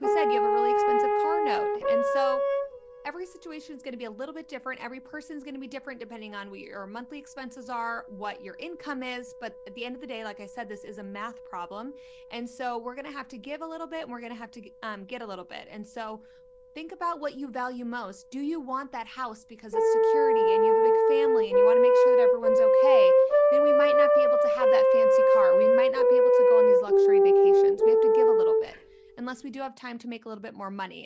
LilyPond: \new Staff \with { instrumentName = "horn" } { \time 4/4 \tempo 4 = 67 gis'2 cis''4 b'4~ | b'1~ | b'1~ | b'1~ |
b'1~ | b'2 a'2 | b'4 c''4 d''4. c''8~ | c''4 b'4 g'4 a'4 | }